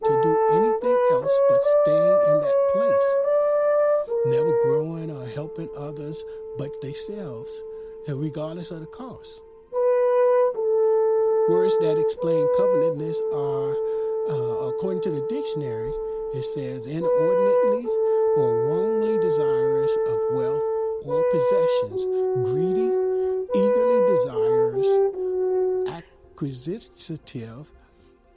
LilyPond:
\new Staff \with { instrumentName = "horn" } { \time 4/4 \tempo 4 = 74 a'4 b'8 cis''8 d''4 cis''4 | d''4 ais'4 a'2~ | a'1 | b'4 a'2 b'4 |
a'1~ | a'4 b'4 a'2~ | a'2 b'4 fis'4~ | fis'4 b'4 a'8 g'8 fis'4 | }